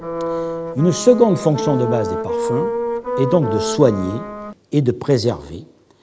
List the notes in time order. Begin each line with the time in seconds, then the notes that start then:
0.00 E3
0.76 G#3
1.52 A3
2.25 A#3
3.03 B3
3.40 A3
3.78 G#3